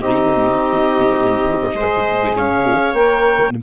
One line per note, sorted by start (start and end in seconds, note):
0.00 1.74 C4
0.00 1.76 D#4
0.00 1.75 G4
0.00 2.35 D#5
1.74 2.33 G#3
1.74 2.94 G#4
1.74 2.34 C5
2.35 2.93 C#4
2.35 3.51 C#5
2.35 2.94 F5
2.93 3.51 A#3
2.93 3.51 A#4
2.93 3.51 G5